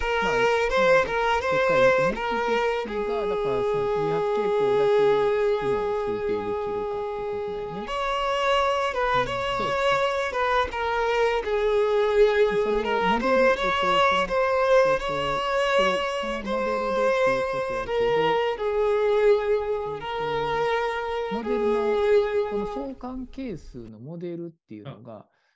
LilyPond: \new Staff \with { instrumentName = "violin" } { \time 4/4 \tempo 4 = 84 ais'4 c''8 ais'8 c''4 ais'4 | gis'1~ | gis'2. cis''4~ | cis''8 b'8 cis''4. b'8 ais'4 |
gis'2 ais'8 c''8 cis''4 | c''4 cis''2 c''4~ | c''4 ais'4 gis'2 | ais'2 gis'2 | }